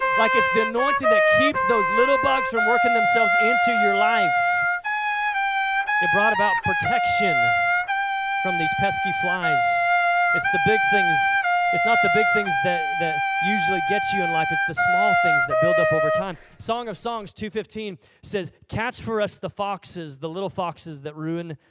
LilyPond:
\new Staff \with { instrumentName = "trumpet" } { \time 4/4 \tempo 4 = 118 c''4. cis''8 dis''4 c''4~ | c''4 f''2.~ | f''4. gis''4 g''4 gis''8~ | gis''8 ais''8 gis''8 f''2 g''8~ |
g''2~ g''8 f''4.~ | f''8 g''2 f''4.~ | f''8 g''2.~ g''8~ | g''4 f''4. dis''4. | }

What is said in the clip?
Like it's the anointing that keeps those little bugs from working themselves into your life. It brought about protection from these pesky flies. It's the big things. It's not the big things that, that usually get you in life. It's the small things that build up over time. Song of Songs 215 says, Catch for us the foxes, the little foxes that ruin